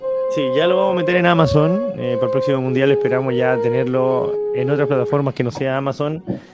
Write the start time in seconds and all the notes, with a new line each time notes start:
0.00 C5
1.29 C#5
1.97 C5
2.64 G#4
3.25 A#4
3.90 G#4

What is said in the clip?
Sí, ya lo vamos a meter en Amazon. eh, para el próximo mundial esperamos ya tenerlo en otras plataformas que no sea Amazon,